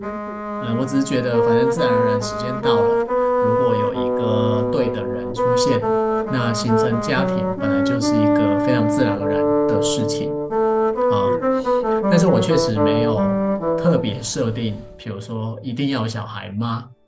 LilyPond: \new Staff \with { instrumentName = "bassoon" } { \time 4/4 \tempo 4 = 137 gis2. ais4 | b4 gis4 ais4 b4~ | b4 b,2.~ | b,16 b4 a4 gis4 a8 gis16~ |
gis16 fis4 cis'4 d'4.~ d'16~ | d'4 d2. | a4 b4 c'8 b8 a8 g8 | fis8 e8 d4 g4 e4 | }